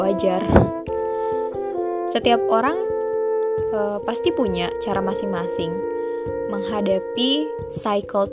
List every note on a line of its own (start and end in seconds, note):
0.00 0.86 E4
0.86 1.51 A4
1.52 1.73 G4
1.73 2.17 F4
2.20 2.62 G4
2.62 3.94 A4
3.95 7.87 A#4